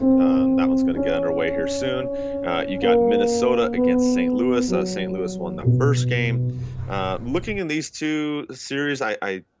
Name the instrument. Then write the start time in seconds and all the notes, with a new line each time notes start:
tuba
0.00 C4
0.95 C#4
2.81 A#3
3.75 B3
4.68 F#3
5.65 B2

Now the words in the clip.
Um, that one's going to get underway here soon. Uh, you got Minnesota against St. Louis. Uh, St. Louis won the first game. Uh, looking in these two series, I, I